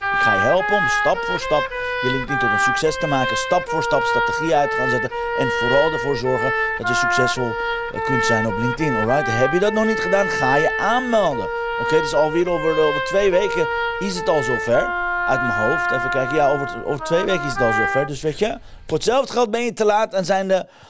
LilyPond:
\new Staff \with { instrumentName = "oboe" } { \time 4/4 \tempo 4 = 106 g'4 gis'4 ais'8 c''8 b'4 | g'4 c''4. ais'4. | a'4 ais'2 a'4 | f'4 ais'4 a'4 ais'8 a'8 |
g'4 a'2. | ais'2 c''4. ais'8~ | ais'4 a'4 f'2~ | f'2 dis'8 f'8 g'4 | }